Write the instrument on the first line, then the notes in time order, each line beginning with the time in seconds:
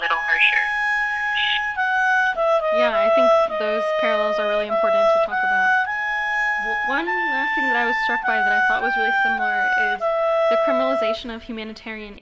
clarinet
0.00 G#5
1.76 F#5
2.35 E5
2.60 D#5
2.91 E5
3.48 D#5
4.68 E5
5.30 F#5
5.85 G#5
7.05 A5
8.22 F#5
8.80 G5
9.38 F#5
9.99 E5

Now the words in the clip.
little harsher. Yeah, I think those parallels are really important to talk about. One last thing that I was struck by that I thought was really similar is the criminalization of humanitarian